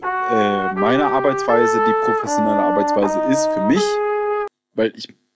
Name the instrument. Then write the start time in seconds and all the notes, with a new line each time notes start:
trombone
0.03 F#4
0.76 G4
1.48 A4
2.25 D4
3.04 D#4
3.74 G#4